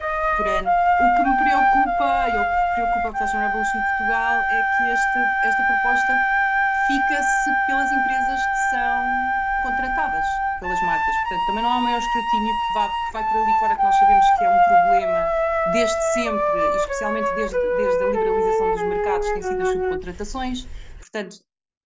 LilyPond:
\new Staff \with { instrumentName = "flute" } { \time 4/4 \tempo 4 = 96 dis''4 f''4 g''4 f''4~ | f''4 g''2.~ | g''1~ | g''1~ |
g''4 a''4 ais''2~ | ais''4 a''4 g''4 f''4 | e''2 d''4 cis''4 | b'4 a'4 gis'4 fis'4 | }